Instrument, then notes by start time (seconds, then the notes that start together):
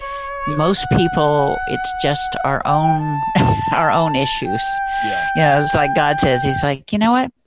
flute
0.00 C#5
0.74 F#5
2.62 G5
2.98 A5
4.43 G5